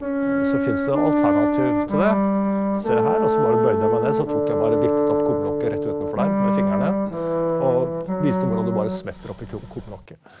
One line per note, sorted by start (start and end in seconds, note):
0.00 0.92 C#4
0.92 1.87 D4
1.88 2.83 G3
2.83 4.24 A3
4.24 6.14 D3
6.15 7.09 G3
7.09 8.04 E3
8.06 9.02 F#3